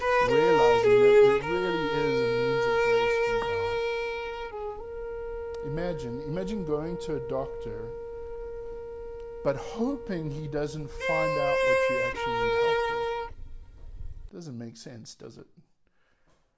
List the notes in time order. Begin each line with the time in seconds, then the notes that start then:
0.00 B4
0.28 A#4
0.83 G#4
1.42 A#4
4.51 G#4
4.79 A#4
11.00 C5
12.15 A#4